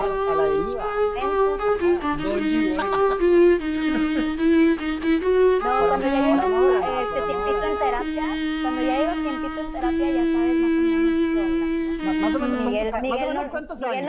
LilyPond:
\new Staff \with { instrumentName = "viola" } { \time 4/4 \tempo 4 = 150 g'2 gis'4 g'4 | gis'8 f'8 d'8 dis'16 f'16 dis'4 g'4 | f'4 dis'2 e'4 | dis'8 e'8 fis'4 gis'4 cis'4 |
fis'4 gis'2. | dis'1~ | dis'8 e'2.~ e'8~ | e'2 dis'4 b4 | }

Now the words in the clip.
Exacto, a la deriva. Ajá. Bungee wireless. No, Por cuando ya llevas eh, este tiempito en terapia, cuando ya llevas tiempito en terapia, ya sabes más o menos qué onda, ¿no? Más, más o menos Miguel, cuántos, Miguel más o menos no, cuántos Miguel años.